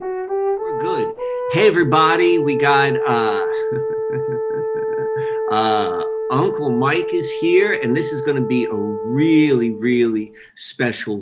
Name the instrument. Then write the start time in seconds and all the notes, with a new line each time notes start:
horn
0.00 F#4
0.28 G4
0.57 A4
1.17 B4
1.76 A4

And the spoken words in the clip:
We're good. Hey everybody, we got uh, uh, Uncle Mike is here, and this is going to be a really, really special